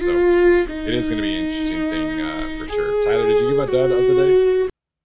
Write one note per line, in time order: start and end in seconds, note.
0.00 0.67 F4
0.67 2.67 D#4
2.68 3.67 G#4
3.67 4.67 F#4